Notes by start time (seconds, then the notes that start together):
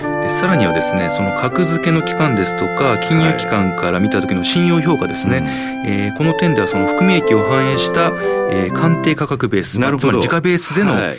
0.00 D3 D4 F4 D5
0.50 B3 D5 G5
1.00 F5
1.48 C4 G4 C5 E5
1.99 F3 A4 F5
3.96 C4 E4 G5
6.21 C#4 A4 A5
6.69 D4 F5
7.20 A3 C4 E5
7.46 G3
7.72 F3 D5
8.19 G3 B3 G4
8.46 F4
8.66 C3 G3 E4 C5